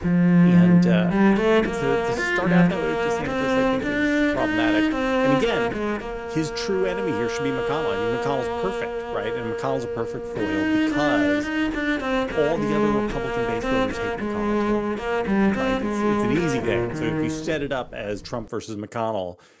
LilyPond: \new Staff \with { instrumentName = "cello" } { \time 4/4 \tempo 4 = 110 f2 g8 a8 ais4 | f'8 f8 ais4 c'4 d'4 | dis'4 c'4 ais8 gis8 ais4~ | ais1~ |
ais2. dis'4 | d'4 dis'8 d'8 c'8 ais8 gis4 | ais4 c'8 ais8 gis4. ais8 | g8 c'8 gis4 ais8 ais,8 dis4 | }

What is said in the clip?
And uh, to to start out that way with DeSantis, I think is problematic. And again, his true enemy here should be McConnell. I mean, McConnell's perfect, right? And McConnell's a perfect foil because all the other Republican base voters hate McConnell too, right? It's it's an easy thing. And so if you set it up as Trump versus McConnell,